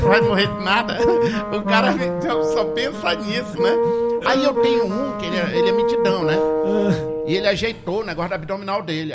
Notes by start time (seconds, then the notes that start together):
0.00 A#3
0.32 G#3
0.96 A#3
1.31 G#3
1.63 G3
1.96 F3
2.28 D#3
2.91 G#3
3.56 A#3
4.26 C4
4.53 A#3
4.88 G#3
5.52 A#3
6.19 D#3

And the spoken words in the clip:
Tu vai morrer de nada. O cara só pensa nisso, né? Aí eu tenho um que ele é, ele é mitidão, né? Ah, E ele ajeitou o negócio do abdominal dele.